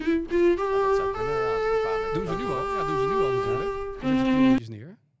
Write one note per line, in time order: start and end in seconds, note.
0.00 0.26 E4
0.30 0.57 F4
0.57 1.14 G4
1.14 2.28 A4
2.28 3.99 G4
4.02 4.58 C4